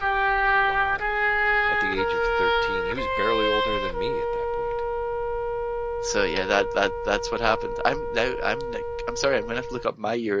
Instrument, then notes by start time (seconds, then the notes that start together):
oboe
0.00 G4
0.99 G#4
1.96 A#4
2.96 C5
3.93 A#4